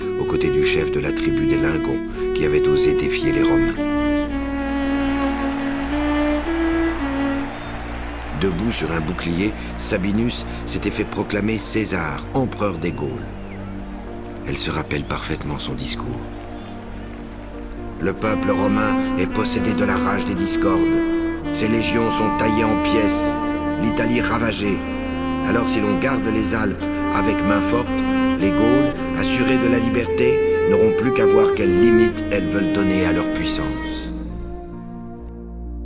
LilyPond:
\new Staff \with { instrumentName = "viola" } { \time 4/4 \tempo 4 = 56 fis'4 e'4 fis'4 e'8 d'8 | cis'4. d'8 e'8 cis'8 d'4~ | d'1~ | d'1~ |
d'4 c'4 b4 e'4 | d'2. c'4~ | c'4 d'4 c'8 d'8 c'4 | a'4 g'8 f'8 dis'2 | }